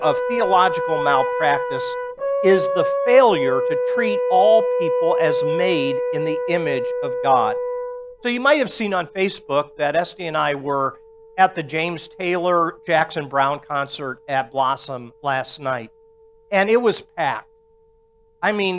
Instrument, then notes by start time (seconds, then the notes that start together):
horn
0.00 B4
2.18 C#5
3.27 B4
8.18 A4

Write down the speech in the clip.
of theological malpractice is the failure to treat all people as made in the image of God. So you might have seen on Facebook that Esty and I were at the James Taylor Jackson Browne concert at Blossom last night, and it was packed. I mean,